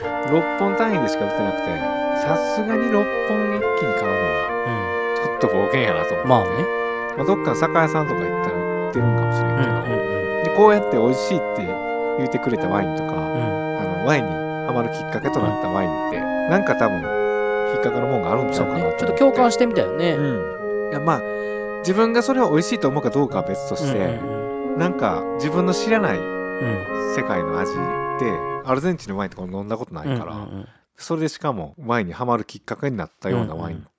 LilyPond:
<<
  \new Staff \with { instrumentName = "trumpet" } { \time 4/4 \tempo 4 = 67 f''4 g''2 dis''4 | f''8 dis''8 d''4 dis''4 d''4 | c''2 ais'4 dis''4 | f''2 g''2~ |
g''4 ais''4 gis''4 fis''4 | f''2 dis''2~ | dis''2 f''2~ | f''4 dis''4. cis''4. | }
  \new Staff \with { instrumentName = "horn" } { \time 4/4 ais'2 d''4 c''4~ | c''4 ais'4 c''4 ais'4~ | ais'4 a'4 f'4 ais'4 | c''4 ais'2.~ |
ais'4 dis''2 c''4 | cis''2. c''4~ | c''2 cis''4 gis'4 | ais'2 gis'2 | }
  \new Staff \with { instrumentName = "trombone" } { \time 4/4 d'4 dis'4 d'4 g'4 | f'1 | g'4 f'8 dis'8 d'4 dis'4~ | dis'4 d'4 dis'2~ |
dis'4 fis'4 dis'4 gis'4~ | gis'4 ais'2 gis'4~ | gis'2. cis'4~ | cis'2 c'4 f'4 | }
  \new Staff \with { instrumentName = "tuba" } { \time 4/4 ais4 dis'8 d'8 c'8 b8 c'8 ais8 | a4 ais4 a4 ais4 | dis4 f4 ais,4 g4 | gis4 ais4 dis2~ |
dis4 dis'4 c'4 gis4 | cis'8 c'8 ais8 gis8 fis4 gis4~ | gis2 cis4 cis'8 c'8 | ais8 gis8 fis4 gis4 cis4 | }
>>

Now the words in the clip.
6本単位でしか売ってなくてさすがに6本一気に買うのはうん。ちょっと冒険やなと思って。まあね。まあどっかの酒屋さんとか行ったら売ってるんかもしれんうんけど、うんうんでこうやって美味しいって言ってくれたワインとか、うん。あのワインにはまるきっかけとなったワインって、なんか多分引っかかるもんがあるんちゃそううかなと思って。ね。ちょっと共感してみたよね。うん、いやまあ自分がそれを美味しいと思うかどうかは別として、うんなんか自分の知らない世界の味ってアルゼンチンのワインとか飲んだことないから、うんうんうんそれでしかもワインにはまるきっかけになったようなワインっ